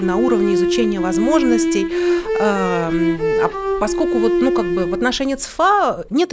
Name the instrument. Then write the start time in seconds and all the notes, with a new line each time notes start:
viola
0.00 F4
0.96 E4
1.90 F4
2.25 A4
2.54 A#4
2.87 E4
3.19 A4
3.52 G4
3.85 F4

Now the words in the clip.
на уровне изучения возможностей, э, поскольку вот, ну, как бы в отношении ЦФА нет